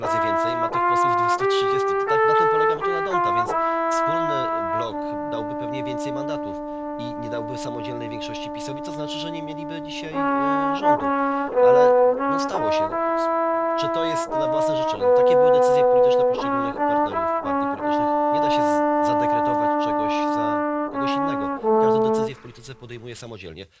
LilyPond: \new Staff \with { instrumentName = "trombone" } { \time 4/4 \tempo 4 = 86 e'4 f'4 g'4 a'4 | g'8 f'8 e'2 d'4~ | d'1~ | d'2~ d'8 cis'4 d'16 cis'16~ |
cis'8 b4 cis'8 dis'8 e'4.~ | e'8 dis'4 b2 cis'8 | d'8 e'8 cis'8 d'2~ d'8~ | d'2 cis'4 a4 | }